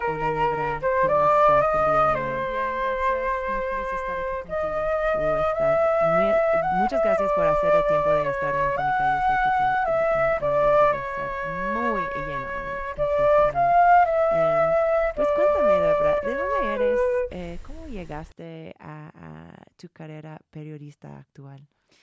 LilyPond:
\new Staff \with { instrumentName = "flute" } { \time 4/4 \tempo 4 = 111 ais'4. c''8 d''4 dis''4 | c''1~ | c''16 dis''2 e''4.~ e''16~ | e''16 fis''8 e''8 d''2 cis''8.~ |
cis''16 fis''2 e''4 d''8.~ | d''16 cis''2.~ cis''8. | d''4 f''4 e''2 | d''2 cis''4 b'4 | }